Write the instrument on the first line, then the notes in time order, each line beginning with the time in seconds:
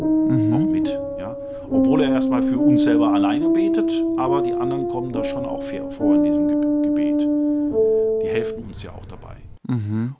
tuba
0.00 D#4
0.82 C#4
1.70 C4
2.56 D4
3.40 E4
4.25 F4
5.13 C#4
5.99 D4
7.71 A3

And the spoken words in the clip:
Mhm. Auch mit. Ja? Obwohl er erstmal für uns selber alleine betet, aber die anderen kommen da schon auch vor in diesem Gebet. Die helfen uns ja auch dabei. Mhm.